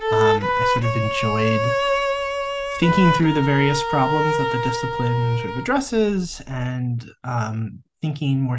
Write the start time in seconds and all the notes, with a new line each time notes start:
0.00 A4
0.41 B4
0.81 C#5
2.81 B4
3.22 A#4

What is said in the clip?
Um, I sort of enjoyed thinking through the various problems that the discipline sort of addresses and um, thinking more